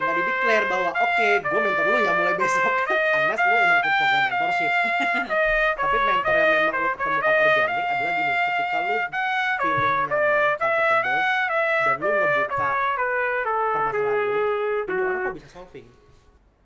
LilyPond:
\new Staff \with { instrumentName = "trumpet" } { \time 4/4 \tempo 4 = 125 c''2 f''4 d''4~ | d''4 c''4 dis''4 f''4 | g''4 f''2 dis''4 | cis''4 dis''4 c''8 cis''8 dis''4 |
f''2. fis''4 | cis''4 d''4 e''4 fis''4 | e''4 d''4 cis''4 b'4 | a'4 gis'2 fis'4 | }